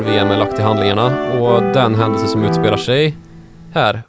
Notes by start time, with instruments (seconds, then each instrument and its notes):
0.00 double bass B3, clarinet D4 D5, saxophone G4
0.48 clarinet C4 E5, double bass C4
0.72 clarinet B3
0.94 clarinet A3 D5, double bass D4, saxophone F#4
1.41 double bass G3, clarinet B3 B4, saxophone G4
1.90 double bass A3, clarinet C4 A4, saxophone E4
2.37 double bass E3, clarinet B3 G4